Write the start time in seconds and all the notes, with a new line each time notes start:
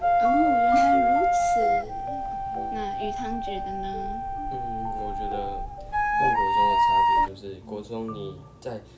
0.00 F5
1.81 G5
5.90 G#5
6.34 A#5